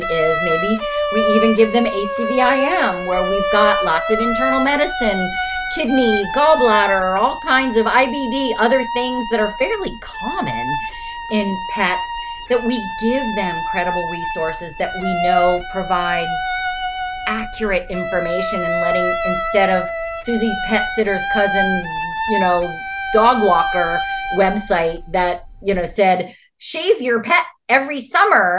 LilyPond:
\new Staff \with { instrumentName = "violin" } { \time 4/4 \tempo 4 = 77 e''4 d''4 cis''2 | d''4 e''4 fis''4. g''8 | a''4 ais''2.~ | ais''4 a''4 ais''2 |
a''2. fis''16 f''8. | fis''2. e''4~ | e''2 fis''4 g''4 | a''4 g''2. | }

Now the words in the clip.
is. Maybe we even give them ACVIM, where we've got lots of internal medicine, kidney, gallbladder, all kinds of IBD, other things that are fairly common in pets that we give them credible resources that we know provides accurate information and letting instead of Susie's pet sitter's cousin's, you know, dog walker website that, you know, said, shave your pet every summer.